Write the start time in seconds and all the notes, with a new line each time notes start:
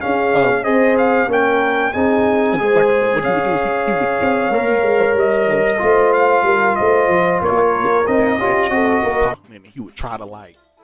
0.00 C#4 G#4 F5
0.63 C4 G#4 C5 D#5
0.97 F5
1.27 A#3 C#4 A#4 G5
1.92 C4 D#4 G#4 G#5
2.58 G#3 G#4 C5
3.20 C#4 C#5 F5
4.21 C4
4.50 A#3 A#4
4.82 G#3
5.13 G3 D#5
5.78 A3 F4 C5
6.12 F5
6.42 G3 A#4
6.75 A3 C5 D#5
7.08 F3
7.41 A#3 A#4 C#5
8.06 C4 D#4 D#5
8.37 C#4 F4 G4
8.70 C4 F#4 A4
9.02 A#3 A#4